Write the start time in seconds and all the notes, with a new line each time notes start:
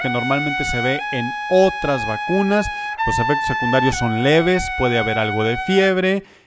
0.00 F#5
0.98 G#5
2.98 A5
3.92 F#5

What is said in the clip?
que normalmente se ve en otras vacunas. Los efectos secundarios son leves, puede haber algo de fiebre.